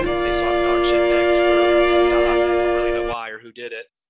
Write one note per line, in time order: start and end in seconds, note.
0.00 3.13 A#3
0.00 3.10 F4
0.00 3.13 D5
0.06 3.13 F5